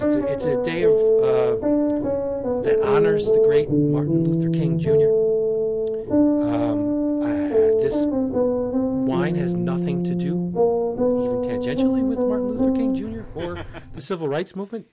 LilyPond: \new Staff \with { instrumentName = "tuba" } { \time 4/4 \tempo 4 = 148 d'8 cis'8 b4 a2 | d'4 cis'4 b8 a8 gis4 | a4 d4 e2 | a2. d'4~ |
d'2~ d'8 a4 d'8 | c'8 b4 c'4 f4.~ | f2 ais4 b4~ | b4 c'4 b4 c'4 | }